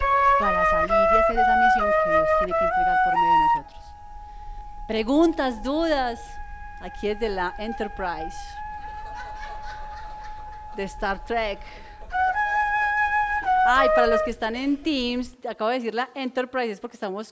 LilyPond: \new Staff \with { instrumentName = "flute" } { \time 4/4 \tempo 4 = 134 cis''4 dis''4 e''4 fis''4 | dis''4. e''8 fis''4 ais''4 | gis''1~ | gis''1~ |
gis''1~ | gis''1~ | gis''2. fis''8 gis''8~ | gis''2 fis''8. dis''4~ dis''16 | }